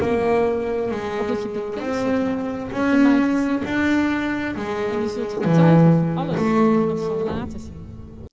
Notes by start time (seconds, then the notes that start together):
0.00 A#3
0.90 G#3
1.79 C4
2.71 C#4
3.64 D4
4.55 G#3
5.44 E3
6.36 A3